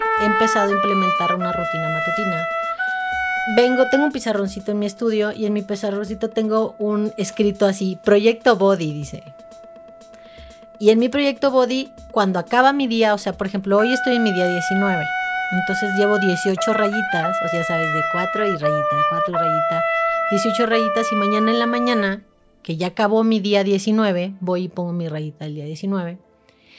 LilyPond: \new Staff \with { instrumentName = "trumpet" } { \time 4/4 \tempo 4 = 87 a'4 d''4 e''2 | fis''2 e''2~ | e''1~ | e''1~ |
e''1 | fis''1 | e''8 fis''16 g''16 e''2 d''4 | e''2 d''2 | }